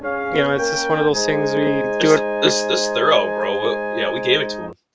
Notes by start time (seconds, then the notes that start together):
0.00 C#4 G#4 F5
0.32 B3
0.56 A#3 A#4 G5
1.10 G#3 D#4 C5 G#5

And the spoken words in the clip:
you know, it's just one of those things we do This, it. this this thorough, bro. Yeah, we gave it to him.